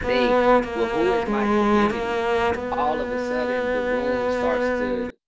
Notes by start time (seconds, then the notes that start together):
0.03 B3
0.63 A#3
1.26 G#3
1.90 A#3
2.54 B3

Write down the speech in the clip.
think, well, who is my community? All of a sudden, the room starts to,